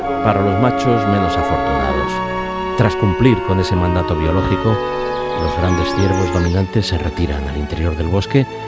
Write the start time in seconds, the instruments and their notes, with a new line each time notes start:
0.00 bassoon C#4, clarinet G#4, oboe C#5, flute F5
1.86 bassoon F#3, clarinet F#4, flute A#5
2.80 bassoon F#4
3.24 bassoon F4
3.72 bassoon D#4, oboe D#5
4.18 bassoon C#4
4.66 bassoon B3, flute G#5
5.56 bassoon C#4, clarinet F4, oboe C#5
6.04 oboe G#4